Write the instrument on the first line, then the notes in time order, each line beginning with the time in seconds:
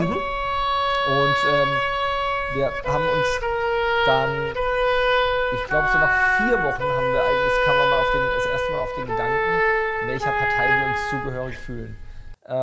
oboe
0.00 C#5
2.84 B4
3.41 A#4
4.55 B4
5.68 F#4
6.79 B4
9.08 A4
10.20 G#4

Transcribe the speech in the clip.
Mhm. Und wir haben uns dann, ich glaube, so nach vier Wochen haben wir eigentlich, kamen wir mal auf den, das erste Mal auf den Gedanken, welcher Partei wir uns zugehörig fühlen.